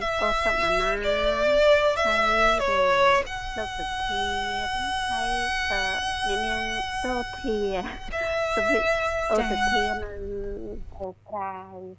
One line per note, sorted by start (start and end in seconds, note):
0.00 0.97 E5
1.03 1.96 D5
1.96 2.59 E5
2.59 3.23 C#5
3.26 8.10 F#5
8.12 9.38 E5
9.38 10.03 F#5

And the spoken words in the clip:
អូនសុកអាណាហើយដែលលោកសន្ធានហើយអឺអ្នកនាងតូធាសុភីអូនសន្ធាននៅអូក្រៅ